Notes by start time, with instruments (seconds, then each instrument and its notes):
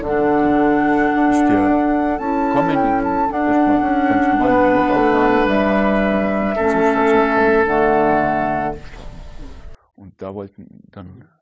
0.00 bassoon D3, clarinet D4, oboe A4, flute F#5
1.14 bassoon D4
2.18 bassoon C#4, clarinet E4, flute A5
2.74 flute G5
3.03 flute A5
3.28 clarinet D4, bassoon D4, flute F#5
3.81 bassoon C#4
4.39 bassoon B3, oboe B4
4.93 bassoon A3
5.47 bassoon G3, flute E5
6.55 bassoon A3, clarinet C#4, oboe A4
7.65 bassoon D3, clarinet A3, flute F#5